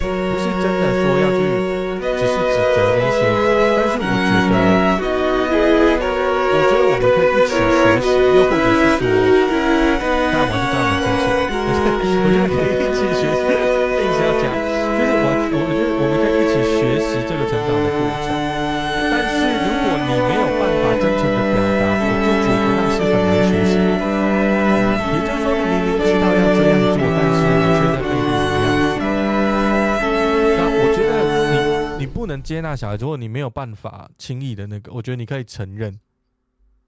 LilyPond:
<<
  \new Staff \with { instrumentName = "violin" } { \time 4/4 \tempo 4 = 60 cis''2 dis''4 e''4 | fis''8 e''8 dis''4 cis''4 b'8 cis''8 | dis''8 e''8 fis''2.~ | fis''8 dis''2 e''4 cis''8~ |
cis''4. fis''2~ fis''8~ | fis''4 e''2 d''8 e''8~ | e''2 d''4 e''4 | fis''4 e''2 fis''4 | }
  \new Staff \with { instrumentName = "violin" } { \time 4/4 ais'2 b'2 | ais'4 fis'8 gis'8 ais'4 b'8 ais'8 | b'4 ais'4 b'8 cis''8 b'8 ais'8~ | ais'8 b'2. a'8~ |
a'1 | b'2 a'2 | b'4 a'2 g'4 | fis'4 b'4 a'2 | }
  \new Staff \with { instrumentName = "viola" } { \time 4/4 fis'2. gis'4 | cis'4 dis'8 e'8 fis'4. e'8 | fis'8 e'8 fis'8 e'8 dis'8 cis'4 fis'8~ | fis'2~ fis'8 e'4.~ |
e'4. d'2~ d'8~ | d'2 cis'4 d'4~ | d'4 cis'4 d'4 cis'4 | d'2 cis'4 a4 | }
  \new Staff \with { instrumentName = "cello" } { \time 4/4 fis2 b8 ais8 gis4 | fis4 b4. ais8 b4~ | b8 cis'8 dis'8 cis'8 b8 ais4 gis8 | fis8 b4. a8 gis4 a8~ |
a4. d4. d'8 cis'8 | b8 a8 g2 fis4 | g4 a4 fis4 e4 | d4 g4 a4 d4 | }
>>